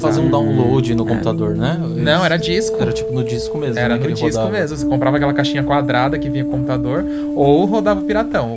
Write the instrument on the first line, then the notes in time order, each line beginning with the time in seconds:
tuba
0.00 E4
1.17 E3
2.37 A3
4.76 D4